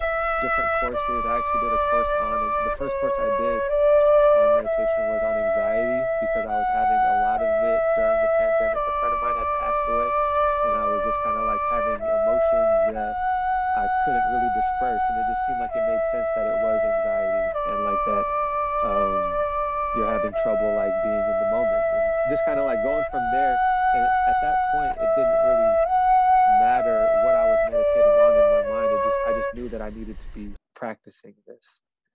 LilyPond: \new Staff \with { instrumentName = "flute" } { \time 4/4 \tempo 4 = 65 e''4 d''2 cis''4 | d''4 e''2 fis''4 | e''4. d''2~ d''8~ | d''4 e''4 fis''2~ |
fis''4 e''2 d''4~ | d''2 e''2~ | e''4 fis''2 e''4 | fis''4 e''4 d''4 cis''4 | }